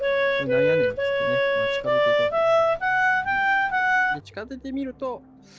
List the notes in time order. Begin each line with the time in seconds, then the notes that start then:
0.00 C#5
0.47 B4
0.96 C#5
1.84 D5
2.31 E5
2.80 F#5
3.24 G5
3.70 F#5